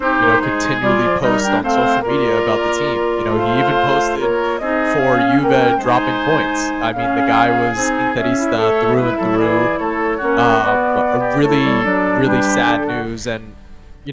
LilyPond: <<
  \new Staff \with { instrumentName = "flute" } { \time 4/4 \tempo 4 = 147 c''2 d''4 dis''8 g''8 | f''4 d''2.~ | d''16 f''2 cis''4 dis''8.~ | dis''16 f''4 g''4 gis''4.~ gis''16~ |
gis''4 f''2 gis''4 | e''2. d''4 | cis''2 d''2 | cis''4 d''4 b'4 a'4 | }
  \new Staff \with { instrumentName = "oboe" } { \time 4/4 g'4 gis'2 ais'4 | c''4 ais'2.~ | ais'16 c''2 ais'4 gis'8.~ | gis'4~ gis'16 ais'4 c''4.~ c''16~ |
c''4 gis'2.~ | gis'4 cis''4 b'8 a'8 gis'4 | a'4 fis'2~ fis'8 g'8 | a'2 g'4. fis'8 | }
  \new Staff \with { instrumentName = "clarinet" } { \time 4/4 dis'2 f'4 dis'8 d'8 | c'4 f'2.~ | f'2.~ f'16 dis'8.~ | dis'16 cis'2 dis'4.~ dis'16~ |
dis'4 cis'2 dis'4 | cis'8 e'8 a'4 e'2~ | e'4 cis'4 b2 | e'4 d'2. | }
  \new Staff \with { instrumentName = "bassoon" } { \time 4/4 c'8 ais8 gis4 g8 f8 g4 | a4 ais2. | a2~ a16 ais4 c'8.~ | c'16 cis'4 ais4 gis4.~ gis16~ |
gis4 cis2 c'4 | cis'4 a4 gis8 fis8 e4 | a4 ais4 b2 | a8 g8 fis4 g4 d4 | }
>>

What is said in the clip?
you know, continually post on social media about the team. You know, he even posted for Juve dropping points. I mean, the guy was Interista through and through. Um, a really, really sad news. And, you